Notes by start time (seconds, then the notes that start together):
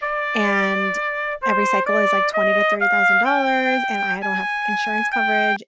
0.01 D5
1.41 C5
1.85 D5
2.32 D#5
2.79 F5
3.25 G5
4.21 G#5
5.11 G5